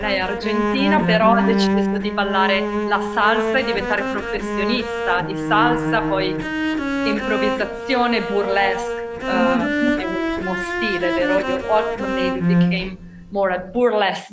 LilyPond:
\new Staff \with { instrumentName = "cello" } { \time 4/4 \tempo 4 = 150 c'8 ais8 gis4 g8 f8 g4~ | g4 gis2. | a4 ais8 b8 c'8 ais8 gis4 | ais4 dis2. |
dis'4 cis'4 c'4 ais4~ | ais2. c'4 | d'4 e'4 f'4. e'8 | d'8 c'8 ais4 c'4 f4 | }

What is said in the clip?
lei è argentina, però ha deciso di ballare la salsa e diventare professionista di salsa, poi improvvisazione, burlesque, uh, mm-hmm. come ultimo stile, vero? You, ultimately you became more a burlesque